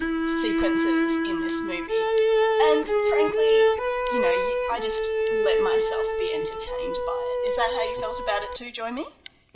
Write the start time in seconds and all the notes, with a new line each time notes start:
0.00 E4
1.88 A4
2.87 G#4
3.34 A4
3.77 B4
4.76 A4
6.67 B4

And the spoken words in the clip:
sequences in this movie. And frankly, you know, I just let myself be entertained by it. Is that how you felt about it too, Djoymi?